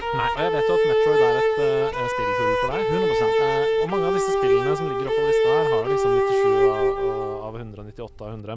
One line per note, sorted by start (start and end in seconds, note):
0.00 0.36 A#4
0.36 1.92 A4
1.92 2.70 B4
2.71 3.88 A4
3.89 5.05 G4
5.08 5.84 A4
5.84 7.40 G4